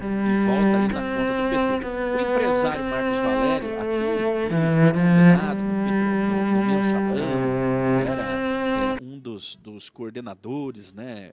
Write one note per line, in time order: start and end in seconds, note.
0.00 0.90 G3
0.92 1.81 C4
1.82 2.72 B3
2.74 3.60 C4
3.60 4.50 A3
4.50 4.94 E3
4.94 5.39 F3
5.39 7.18 G3
7.18 8.07 C3
8.07 8.97 C4